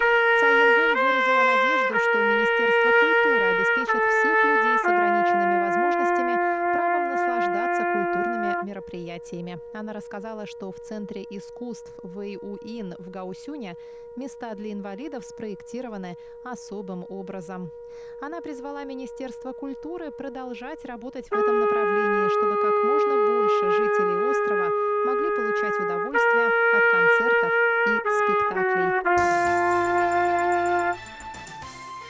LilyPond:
\new Staff \with { instrumentName = "trumpet" } { \time 4/4 \tempo 4 = 62 ais'4 c''4 ais'2 | a'4 f'2.~ | f'4 ais'2.~ | ais'1~ |
ais'1~ | ais'2 gis'2~ | gis'2. ais'4~ | ais'4 gis'8 fis'8 f'2 | }